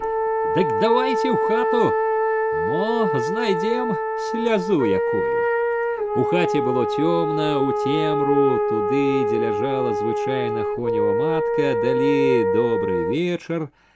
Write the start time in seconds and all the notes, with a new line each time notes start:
0.00 A4
4.78 A#4
5.98 G#4
10.83 A#4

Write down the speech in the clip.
Дык давайте ў хату, мо знайдзем слязу якую. У хаце было цёмна, у цемру, туды, дзе ляжала звычайна хонева матка, далі добры вечар.